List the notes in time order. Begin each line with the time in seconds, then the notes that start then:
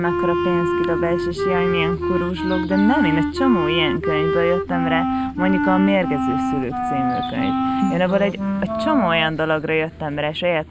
0.00 F4
1.34 G4
1.97 F4
2.33 D#4
2.66 D4
3.32 F4
4.00 G4
4.65 C4
5.33 D4
5.98 C4
6.68 B3
7.33 C4
7.99 F3
8.33 G3
8.65 A3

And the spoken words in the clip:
mekkora pénzkidobás, és jaj, milyen kuruzslók, de nem, én egy csomó ilyen könyvből jöttem rá, mondjuk a Mérgező szülők című könyv. Én abból egy, egy csomó olyan dologra jöttem rá saját